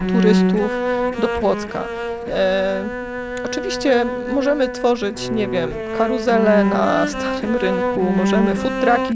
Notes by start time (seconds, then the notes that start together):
0.00 F#3
0.58 B3
1.13 A#3
1.42 G#3
1.69 A#3
2.31 B3
5.14 B2
5.70 A3
6.29 G3
6.84 D4
7.12 C4
7.45 B3
7.99 G3
8.56 C4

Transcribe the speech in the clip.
turystów do Płocka? E, Oczywiście możemy tworzyć, nie wiem, karuzele na starym rynku, możemy food